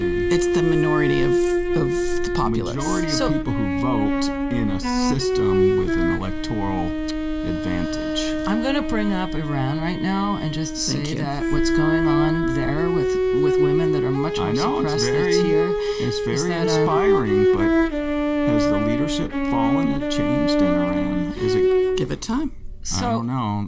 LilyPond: \new Staff \with { instrumentName = "viola" } { \time 4/4 \tempo 4 = 87 f'1 | dis'4 cis'2 b8 fis'8~ | fis'8 e'8 dis'2.~ | dis'1~ |
dis'8 e'2 fis'4.~ | fis'8 gis'2.~ gis'8 | a'8 g'8 fis'8 e'8 d'2 | cis'4 d'2 fis'4 | }